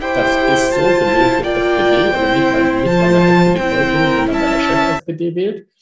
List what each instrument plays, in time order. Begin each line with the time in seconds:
0.00 cello E4, viola G4, violin C5 G5
0.71 viola F4, cello F4, violin A5
1.06 viola E4
1.41 cello A#3, viola F4, violin D5 G5
2.12 cello C4, viola E4, violin C5
2.84 cello F3, viola F4, violin A5
3.55 cello C4, violin G5
3.62 viola E4
3.93 violin A#4
4.26 cello C#4, violin E5 A5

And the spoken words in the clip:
Das ist so. Gewählt wird SPD, aber nicht, weil, nicht, weil man SPD toll findet, sondern weil der Chef SPD wählt.